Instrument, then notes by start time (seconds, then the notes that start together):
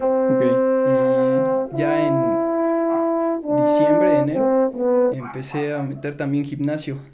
horn
0.00 C4
1.73 E4
3.42 D4
4.29 C4
4.73 B3